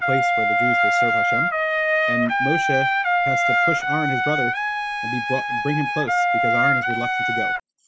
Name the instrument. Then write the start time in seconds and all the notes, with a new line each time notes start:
trumpet
0.00 F5
1.51 D#5
2.29 G5
3.04 F5
3.80 F#5
4.54 G#5
6.07 F5
6.82 F#5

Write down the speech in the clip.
place where the Jews will serve Hashem. And Moshe has to push Aaron, his brother, and be brought, bring him close because Aaron is reluctant to go.